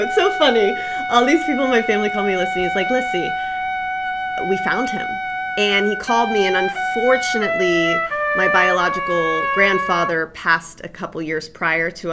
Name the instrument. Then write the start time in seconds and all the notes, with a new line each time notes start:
trumpet
0.00 F#5
6.06 G5
6.75 F#5
7.41 E5
8.10 D5
8.78 C#5